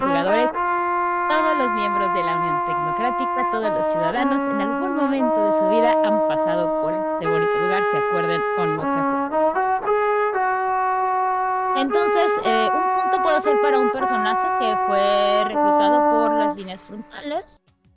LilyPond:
\new Staff \with { instrumentName = "trombone" } { \time 4/4 \tempo 4 = 116 cis'8 dis'8 f'2.~ | f'2. dis'4 | cis'2 dis'2~ | dis'2 gis'2~ |
gis'4 cis'4 dis'8 fis'8 gis'4 | fis'2. gis'4 | fis'2 gis'4 fis'4~ | fis'2 d'2 | }